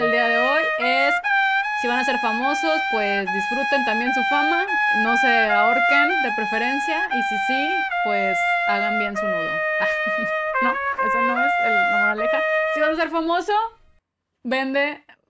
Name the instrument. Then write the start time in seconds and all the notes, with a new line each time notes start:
trumpet
0.00 D#5
0.80 F5
1.23 G5
1.63 G#5
2.41 G5
3.25 G#5
4.05 G5
4.67 G#5
5.06 G5
5.48 F5
6.09 G5
6.27 G#5
7.10 G5
7.90 F5
9.15 D#5
10.54 C5
10.73 C#5
10.97 C5
11.35 F5
12.17 D#5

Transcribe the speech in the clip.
del día de hoy es, si van a ser famosos, pues disfruten también su fama. No se ahorquen de preferencia. Y si sí, pues hagan bien su nudo. Ah, no, eso no es el- la moraleja. Si vas a ser famoso, vende